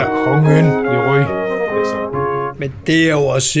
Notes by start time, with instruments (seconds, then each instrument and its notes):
0.00 tuba D#4, trombone F#4, horn A#4, trumpet F#5
0.40 tuba C4, trombone D#4, horn G#4, trumpet G#5
0.63 trumpet F#5
0.84 tuba C#4, trombone C#4, trumpet F5
1.25 tuba F#3, horn A#4, trumpet D#5
1.48 trombone C4
1.57 trombone A#3
1.67 tuba G#3, trombone C4, horn G#4
2.12 tuba C#3, trombone F4, trumpet C#5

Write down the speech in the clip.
ja. kongen, Leroy. Altså, men det er jo også